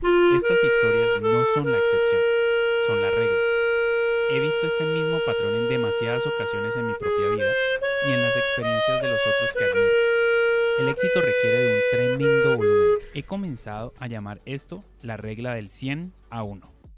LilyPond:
\new Staff \with { instrumentName = "clarinet" } { \time 4/4 \tempo 4 = 148 f'4 ais'2 a'4 | ais'1~ | ais'1~ | ais'1~ |
ais'4~ ais'16 gis'4 c''4 cis''8.~ | cis''4~ cis''16 dis''4 cis''4~ cis''16 b'8 | ais'2. b'4~ | b'2 ais'4 gis'4 | }